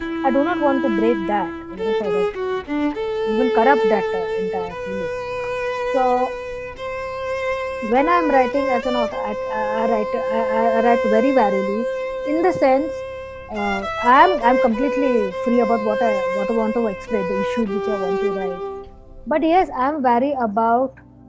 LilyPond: \new Staff \with { instrumentName = "violin" } { \time 4/4 \tempo 4 = 102 e'2. a'8 gis'8 | fis'8 d'8 a'2. | b'2.~ b'8 c''8~ | c''4. b'4 c''8 d''8 c''8~ |
c''1~ | c''2. f''8 e''8 | d''8 c''8 b'4 c''2~ | c''4 b'4 g'2 | }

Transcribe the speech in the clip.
i do not want to break that you know sort of even corrupt that uh, entire feeling so when i'm writing as an author i, I write I, I write very warily in the sense uh, I'm I'm completely free about what I what I want to express, the issues which I want to write. But yes, I'm very about